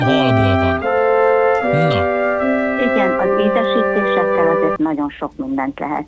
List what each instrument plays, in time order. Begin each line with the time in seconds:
0.00 tuba C4, trombone G4, horn E5, trumpet G5
0.81 tuba A3, trombone A4, horn C5, trumpet F5
1.61 tuba B3, trombone G4, horn D5
2.39 tuba C4, trumpet E5
2.81 horn C5
3.19 tuba G3, trumpet D5
3.99 horn B4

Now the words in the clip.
halból van. Na, Igen, az ízesítésekkel azért nagyon sok mindent lehet.